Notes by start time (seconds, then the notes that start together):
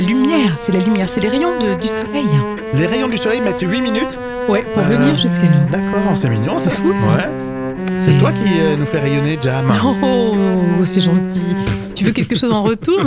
0.00 G#3
0.51 A#3
1.05 B3
1.79 A3
2.05 G#3
2.59 A3
3.10 B3
3.62 C4
4.14 B3
4.64 A3
4.93 G3
5.15 F3
5.70 G3
6.21 C3
6.69 G3
7.25 C3
7.76 F#3
8.26 G3
8.77 A3
9.29 A#3
9.81 G3
10.35 A3
10.58 G3
10.84 F#3
11.38 G3